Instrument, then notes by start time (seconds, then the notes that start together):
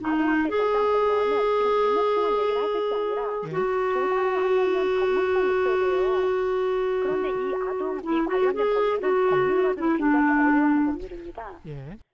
clarinet
0.00 D#4
0.48 G#4
3.51 F#4
8.03 E4
8.27 F#4
8.53 G#4
8.99 F#4
9.78 E4
9.98 D4